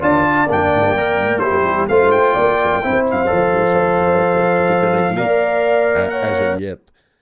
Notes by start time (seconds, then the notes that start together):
0.00 D4 F4 D5 A5
0.46 A#3 D4 G5
0.97 A#4
1.39 E4 G4 C5
1.63 G3
1.88 A3 F4 C5 F5
2.11 G5
2.33 A#3 D5
2.82 C4 E4 C5
3.10 F5
3.26 F3 A4
5.16 A#3 A#4 D5
6.09 C#5 F#5